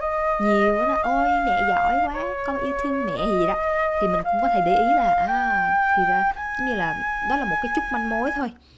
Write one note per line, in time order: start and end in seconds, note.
0.00 1.03 D#5
1.03 2.08 F5
2.13 3.16 C#5
3.16 4.22 D#5
4.23 5.27 F5
5.27 6.32 G5
6.35 8.41 G#5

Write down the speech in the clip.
nhiều đó. Ôi mẹ giỏi quá con yêu thương mẹ gì đó. Thì mình cũng có thể để ý là à thì ra giống như là đó là một cái chút manh mối thôi.